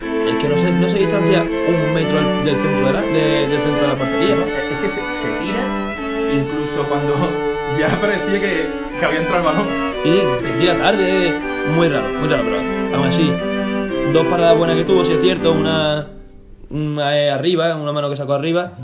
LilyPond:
<<
  \new Staff \with { instrumentName = "violin" } { \time 4/4 \tempo 4 = 121 a'2 b'4 c''4 | d''4 b'4 c''4 d''4 | e''4 fis''2 e''4~ | e''4 fis''2.~ |
fis''2 g''4 fis''8 e''8 | d''4 e''4 fis''4 g''4 | e''2 d''2 | c''8 b'8 a'8 g'8 a'4 g'4 | }
  \new Staff \with { instrumentName = "violin" } { \time 4/4 e'4 a'4 gis'4 a'4~ | a'4 g'4 a'4. gis'8 | a'2 b'2 | a'1~ |
a'2 b'4 cis''4 | b'4 a'2 g'4~ | g'4 a'2 g'4~ | g'2 fis'4 d'4 | }
  \new Staff \with { instrumentName = "viola" } { \time 4/4 c'2 e'2 | d'2 e'4 d'4 | cis'4 d'2. | cis'4 d'2.~ |
d'2. cis'4 | fis'4 e'4 d'2 | c'2. b4 | e'4 a8 b8 c'4 b4 | }
  \new Staff \with { instrumentName = "cello" } { \time 4/4 a4 f4 e4 a4 | fis4 g4 a4 b4 | a4 d'8 cis'8 b8 a8 g4 | a4 d2. |
d'4 cis'4 b4 ais4 | b4 cis'4 d'4 b4 | c'8 b8 a8 g8 f4 g4 | c4 d2 g,4 | }
>>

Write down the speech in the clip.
Es que no se, no se distancia un metro del, centro de la, de- del centro de la portería. No, no, es que se, se tira incluso cuando ya parecía que, que había entrado el balón. Sí, sí, se tira tarde. Muy raro, muy raro. Pero aún así, dos paradas buenas que tuvo, si es cierto. Una, una eh, arriba, una mano que sacó arriba.